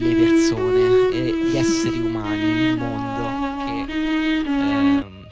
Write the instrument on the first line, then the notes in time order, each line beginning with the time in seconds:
viola
0.01 E4
0.57 F#4
1.12 E4
2.23 D#4
2.77 C#4
3.88 D#4
4.45 C#4